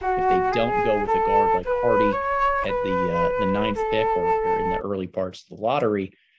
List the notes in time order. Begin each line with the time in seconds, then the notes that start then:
0.01 F#4
0.51 G#4
1.06 A4
1.65 B4
2.12 C#5
2.67 B4
3.75 A4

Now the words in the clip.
If they don't go with a guard like Hardy at the uh, the ninth pick or, or in the early parts of the lottery,